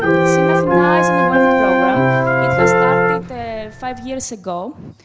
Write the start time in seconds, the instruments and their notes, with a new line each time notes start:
0.00 tuba E3, trombone G4, horn C5, trumpet G5
0.65 tuba F3, trombone F4, trumpet G#5
1.31 tuba C4, trumpet G5
1.92 tuba C3, trombone E4
2.25 trumpet F5
2.56 tuba F3, trombone A4